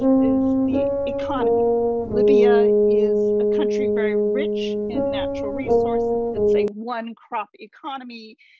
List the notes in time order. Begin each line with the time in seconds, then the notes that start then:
0.00 C4
0.72 C#4
1.39 A#3
2.10 G#3
4.94 C#4
5.66 A#3
6.35 G#3